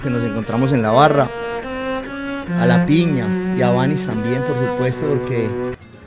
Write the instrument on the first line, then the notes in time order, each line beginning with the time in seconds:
cello
0.01 C#4
0.42 A#3
0.84 A3
1.24 A#3
1.63 C4
2.05 C#4
2.47 F3
2.87 F#3
4.13 B3
4.91 B2